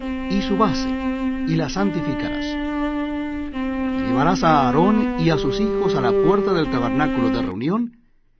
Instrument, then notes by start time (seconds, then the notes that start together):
viola
0.00 C4
1.76 D4
3.52 C4
4.40 B3
5.30 G3
6.62 C4